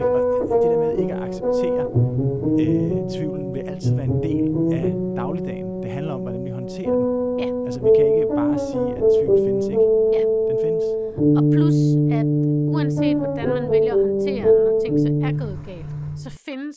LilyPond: \new Staff \with { instrumentName = "tuba" } { \time 4/4 \tempo 4 = 125 b4 ais4 fis4 b4 | b,8 cis8 dis8 e8 fis2 | b,8 cis8 dis8 e8 fis2~ | fis2~ fis16 b4.~ b16~ |
b16 a4 d'8 cis'8 b8 a8 g8.~ | g16 a2. d8.~ | d2. d'8 cis'8 | b8 a8 g4 a4 d4 | }